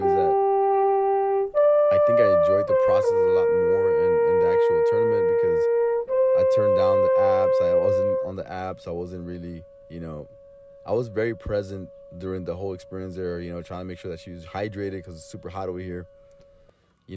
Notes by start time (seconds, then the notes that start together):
0.00 G4
1.54 D5
2.68 C5
3.03 A#4
6.08 C5
8.35 C#5